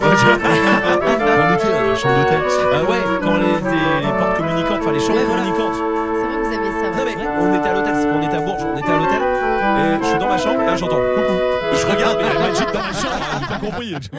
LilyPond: <<
  \new Staff \with { instrumentName = "flute" } { \time 4/4 \tempo 4 = 150 d''4 cis''4 d''8 e''8 f''4 | e''4 fis''4 d''4 cis''4 | b'4 cis''4 d''4 e''4 | cis''1~ |
cis''2 fis''2~ | fis''2 a''4 g''4~ | g''4 fis''4 e''4 dis''4~ | dis''4 e''2. | }
  \new Staff \with { instrumentName = "oboe" } { \time 4/4 ais'4 a'4. cis''8 d''4 | cis''2~ cis''8 b'8 ais'4 | b'8 a'8 g'4 a'4 b'4 | a'1~ |
a'1~ | a'2 d''8 c''8 b'4~ | b'4 c''8 b'4 a'8 b'4~ | b'1 | }
  \new Staff \with { instrumentName = "clarinet" } { \time 4/4 g'8 f'8 e'4 f'8 g'8 a'4~ | a'8 g'8 fis'2~ fis'8 e'8 | d'4 e'4 a4 e'4~ | e'1~ |
e'2 d'2~ | d'4. e'8 fis'2 | e'4. dis'8 e'4 fis'4~ | fis'4 gis'2. | }
  \new Staff \with { instrumentName = "bassoon" } { \time 4/4 g4 a8 g8 f8 e8 d4 | a4 ais4 b4 fis4 | g4 fis8 e8 fis4 gis4 | a1~ |
a2 d2~ | d2 d'8 cis'8 b8 a8 | g4 a8 b8 c'4 b4~ | b4 e2. | }
>>